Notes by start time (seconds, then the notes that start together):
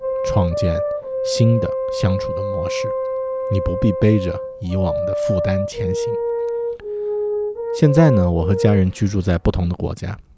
0.00 C5
0.50 D5
1.03 C5
4.69 D5
5.73 A#4
6.80 G#4
7.55 A#4
7.80 C5
8.34 A#4